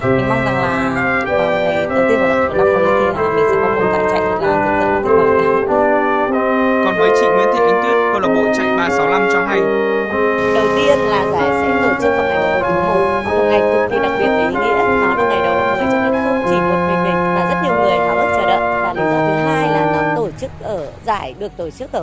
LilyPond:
<<
  \new Staff \with { instrumentName = "trumpet" } { \time 4/4 \tempo 4 = 95 e''4. f''8 g''4 e''4 | d''4 c''2 b'4 | c''4 d''4 dis''2 | d''4 dis''4 f''4 dis''4~ |
dis''2 f''4 g''4 | gis''2 g''4 f''4 | g''4. gis''2~ gis''8 | f''2 g''2 | }
  \new Staff \with { instrumentName = "horn" } { \time 4/4 c''2 d''4 c''4 | b'4 a'2 g'4~ | g'2. c''4 | ais'4 gis'8 fis'8 gis'4 ais'4 |
gis'2. cis''4~ | cis''4 c''4 ais'4 gis'4 | cis''4 c''2. | d''2 ais'2 | }
  \new Staff \with { instrumentName = "trombone" } { \time 4/4 g'1~ | g'8 f'8 e'4 dis'4 d'4 | c'4 d'4 c'4 f'4~ | f'4 dis'4 cis'2 |
c'2 cis'4. dis'8 | f'4 dis'4 cis'8 dis'8 f'4~ | f'4 e'4 f'2~ | f'2 dis'4 d'4 | }
  \new Staff \with { instrumentName = "tuba" } { \time 4/4 c4 c'4 b4 c'4 | g4 a8 g8 fis4 g4 | a4 b4 c'4 a4 | ais4 c'4 cis'4 g4 |
gis2 cis'8 c'8 ais4 | f8 g8 gis4 ais8 c'8 cis'8 c'8 | ais4 c'4 f2 | ais2 dis2 | }
>>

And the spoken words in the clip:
Mình mong rằng là vào ngày đầu tiên của, của năm mới thì à, mình sẽ có một giải chạy thật là rực rỡ và tuyệt vời. Còn với chị Nguyễn Thị Ánh Tuyết, câu lạc bộ chạy 365 cho hay. Đầu tiên là giải sẽ tổ chức vào ngày 1 tháng 1 một ngày cực kỳ đặc biệt và ý nghĩa. Nó là ngày đầu năm mới cho nên không chỉ một mình mình mà rất nhiều người háo hức chờ đợi. Và lý do thứ hai là nó tổ chức ở giải được tổ chức ở